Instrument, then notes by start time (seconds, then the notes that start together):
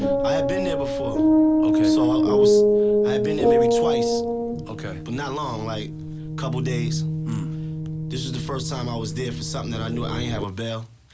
tuba
0.00 C#4
1.14 D#4
2.24 G#3
3.41 A#3
4.52 D#3